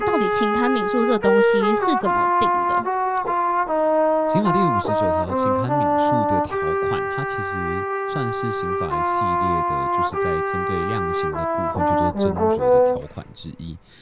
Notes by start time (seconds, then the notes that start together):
0.00 G#4
1.22 A#4
1.62 G#4
1.81 F#4
2.04 F4
2.84 F#4
3.26 F4
3.67 D#4
4.44 F4
4.86 D#4
5.29 C4
5.67 D4
6.50 G4
8.90 F4
10.13 G4
11.34 E4
11.77 D4
12.13 G3
12.38 A3
12.57 B3